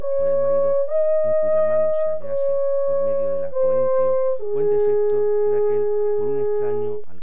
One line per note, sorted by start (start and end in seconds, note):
0.00 0.87 C#5
0.87 2.20 D#5
2.20 3.52 C#5
3.52 4.39 C5
4.39 7.04 G#4